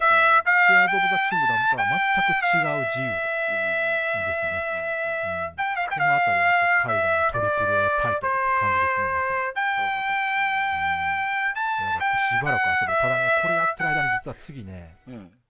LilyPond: \new Staff \with { instrumentName = "trumpet" } { \time 4/4 \tempo 4 = 135 e''4 f''4 g''4 a''4 | g''4. f''8 e''2~ | e''1~ | e''8 g''8 f''16 g''16 f''2 e''8~ |
e''8 d''2 c''4.~ | c''4. g''2~ g''8~ | g''2 a''4 g''4 | fis''4 e''2 fis''4 | }